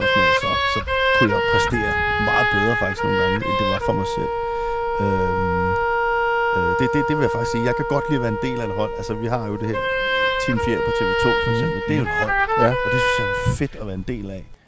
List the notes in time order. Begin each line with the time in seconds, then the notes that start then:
0.00 C5
0.40 C#5
0.86 C5
1.28 A#4
1.72 G#4
2.97 A#4
3.40 C5
3.80 A#4
9.72 C5
10.55 A#4
12.04 G#4
12.26 G4
12.47 A4
12.70 B4